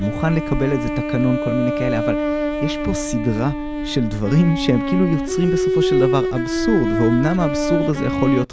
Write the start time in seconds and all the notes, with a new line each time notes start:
0.00 D4
4.23 C#4
5.28 F#4
6.33 E4
7.38 D4
7.94 C#4